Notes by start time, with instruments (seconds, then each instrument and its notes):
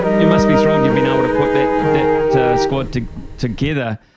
0.00 double bass G3, cello D#4, flute A#4 D#5
0.91 double bass G#3, flute B4
1.33 flute G#4
1.81 double bass D#3, flute A#4
2.27 flute G4